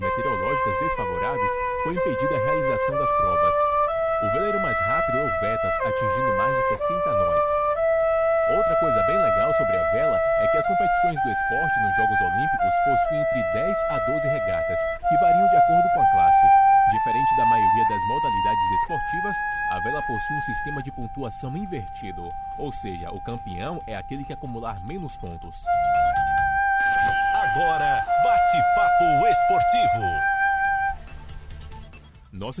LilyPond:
\new Staff \with { instrumentName = "flute" } { \time 4/4 \tempo 4 = 62 c''4 b'4 c''4 d''4 | e''2 c''4 d''4 | e''2. f''8 g''8~ | g''4 f''8 e''2 f''8~ |
f''8 g''4 a''4 ais''4 gis''8~ | gis''4. g''2~ g''8~ | g''2~ g''8 f''8 g''4~ | g''4 f''2 g''4 | }